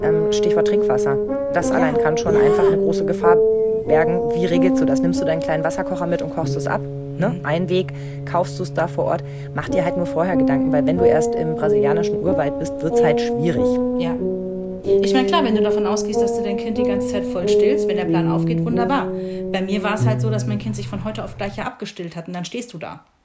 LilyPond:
\new Staff \with { instrumentName = "tuba" } { \time 4/4 \tempo 4 = 93 gis2 cis'8 c'8 ais8 gis8 | g4 a4 ais4 c'4 | cis'2 cis2~ | cis2. cis'4 |
c'4 ais4 gis4 cis'4 | ais4 b4 fis4 g4 | gis4 ais4 b4 gis4 | e4 fis2 b,4 | }